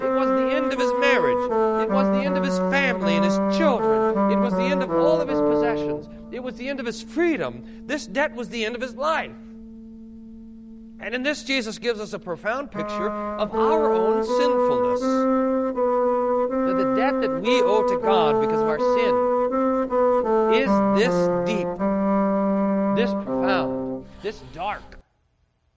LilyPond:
\new Staff \with { instrumentName = "bassoon" } { \time 4/4 \tempo 4 = 80 c'4 b4 a8 g8 fis4 | g4 a8 g8 fis8 e8 d4 | a1~ | a1~ |
a4 gis4 a4 b4 | c'4 b4 c'4~ c'16 b8. | a4 b4 c'8 b8 a8 g8 | f4 g2 c4 | }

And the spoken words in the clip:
It was the end of his marriage. It was the end of his family and his children. It was the end of all of his possessions. It was the end of his freedom. This debt was the end of his life. And in this, Jesus gives us a profound picture of our own sinfulness. That the debt that we owe to God because of our sin is this deep this profound, this dark.